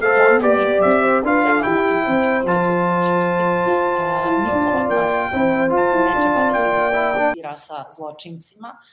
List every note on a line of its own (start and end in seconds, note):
0.00 0.40 A3
0.00 0.41 A4
0.00 0.41 C5
0.00 0.41 F5
0.40 0.81 B3
0.40 1.22 G4
0.40 1.02 D5
0.40 0.81 D5
0.81 1.22 C4
0.81 1.22 E5
1.02 1.23 C5
1.22 1.63 D4
1.22 1.61 F4
1.22 1.44 B4
1.22 1.62 F5
1.44 1.62 A4
1.61 2.43 E4
1.61 2.06 E4
1.61 2.03 G4
1.61 2.44 G5
2.03 2.44 C4
2.03 4.45 C5
2.44 3.66 F3
2.44 5.32 F4
2.44 4.89 A5
3.66 4.24 F4
4.24 4.45 E4
4.45 5.26 D5
4.52 4.71 D4
4.71 4.88 C4
4.88 5.29 A#3
4.88 5.71 G5
5.30 5.71 C4
5.30 5.69 E4
5.30 6.12 C5
5.69 6.92 F4
5.69 5.91 F4
5.76 6.52 A5
5.92 6.12 E4
6.13 6.35 D4
6.13 7.34 D5
6.35 6.55 C4
6.52 7.34 A#3
6.52 7.34 G5
6.93 7.13 E4
7.17 7.34 D4